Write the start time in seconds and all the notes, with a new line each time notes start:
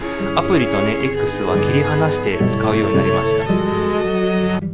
0.00 C#4 E4 G#4 C#5
1.15 B3 D#4 G#4
2.30 A3 E4 A4 C#5
3.45 G#3 F#4 D#5
4.04 F#3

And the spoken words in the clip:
アプリとね X は切り離して使うようになりました、うん、